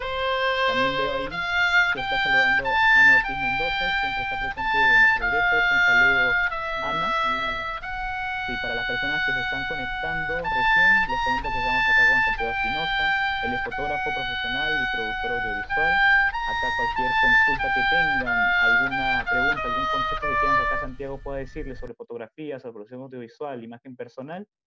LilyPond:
\new Staff \with { instrumentName = "oboe" } { \time 4/4 \tempo 4 = 92 c''2 f''4 g''4 | a''4 g''2 a''4 | f''2 e''2 | fis''1 |
a''4 ais''8 a''4. g''4~ | g''4 fis''2. | g''4 ais''4 a''4 g''4 | f''4 g''8 f''8 dis''4 d''4 | }